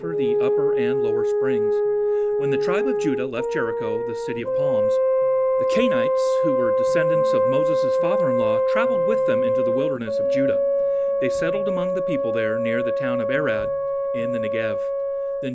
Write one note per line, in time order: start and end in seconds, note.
0.00 3.33 G#4
3.33 4.44 A#4
4.44 9.99 C5
10.04 15.54 C#5